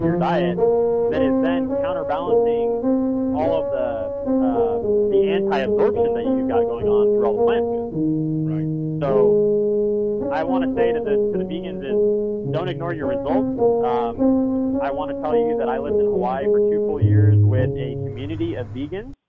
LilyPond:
\new Staff \with { instrumentName = "tuba" } { \time 4/4 \tempo 4 = 106 f4 ais4 c'4 cis'4 | ais4 c'4 cis'4. c'8 | ais8 gis8 g4 gis8 ais8 c'8 ais8 | gis4 ais4 dis2 |
gis2 cis'8 c'8 ais8 gis8 | fis4 gis4 cis4 cis'8 c'8 | ais4 c'4 cis'4 ais4 | gis8 fis8 gis4 gis,4 cis4 | }